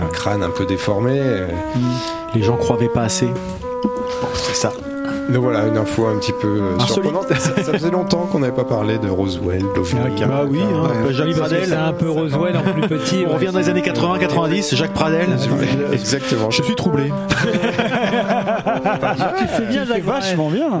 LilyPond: \new Staff \with { instrumentName = "bassoon" } { \time 4/4 \tempo 4 = 100 b2 cis'8 dis'8 e'4 | ais4 fis4 b2 | cis'4 d'4 b4 g4 | c'4 g4 c2 |
b8 a4 b4 c'4 f8~ | f8 g4 c'4 d'4 d8~ | d8 g2~ g8 c'8 b8 | a8 g8 f4 g4 c4 | }